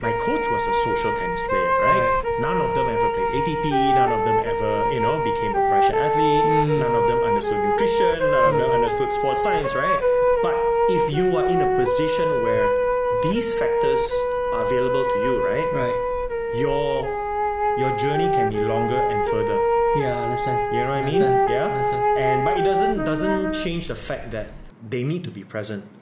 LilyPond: \new Staff \with { instrumentName = "flute" } { \time 4/4 \tempo 4 = 81 ais'2 c''4 ais'4~ | ais'4 g'8 a'8 ais'4. g'8 | a'4 ais'4 gis'8 ais'8 c''8 ais'8 | gis'4 cis''8 b'8 ais'4 fis'4 |
b'2 ais'4 b'4~ | b'2 ais'4 gis'4~ | gis'8 g'8 gis'4 ais'4 gis'4~ | gis'8 g'8 gis'4. g'8 dis'4 | }